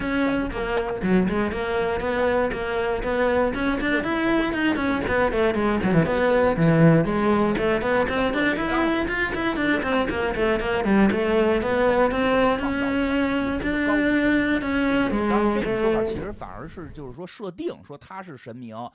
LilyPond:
\new Staff \with { instrumentName = "cello" } { \time 4/4 \tempo 4 = 119 cis'4 ais4 fis8 gis8 ais4 | b4 ais4 b4 cis'8 d'8 | e'4 dis'8 cis'8 b8 a8 gis8 fis16 e16 | b4 e4 gis4 a8 b8 |
c'8 d'8 e'4 f'8 e'8 d'8 c'8 | ais8 a8 ais8 g8 a4 b4 | c'4 cis'2 d'4~ | d'4 cis'4 gis4 a4 | }